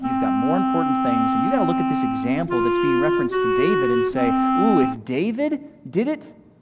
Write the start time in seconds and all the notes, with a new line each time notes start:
0.00 C4
2.47 F4
3.29 F#4
4.12 C4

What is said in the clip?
You've got more important things. And you got to look at this example that's being referenced to David and say, ooh, if David did it,